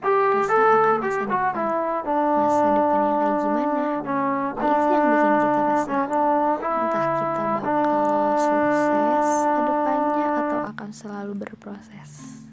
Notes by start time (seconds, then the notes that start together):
0.03 G4
0.48 A4
1.01 G4
1.29 F#4
1.55 E4
2.04 D4
4.04 C#4
4.60 D4
5.87 C#4
6.09 D4
6.61 E4
7.64 D4